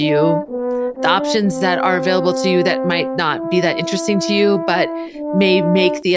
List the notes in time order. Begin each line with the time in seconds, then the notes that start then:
0.00 D4
0.48 B3
0.94 C4
1.16 D4
1.43 C4
3.27 E4
5.13 D4